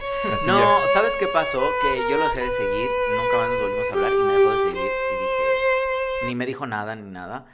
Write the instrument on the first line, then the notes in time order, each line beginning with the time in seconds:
violin
0.00 C#5
1.57 B4
1.96 A#4
2.40 B4
3.92 G4
4.74 C5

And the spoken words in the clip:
Así no, ya. ¿sabes qué pasó? Que yo lo dejé de seguir, nunca más nos volvimos a hablar y me dejó de seguir y dije, ni me dijo nada ni nada.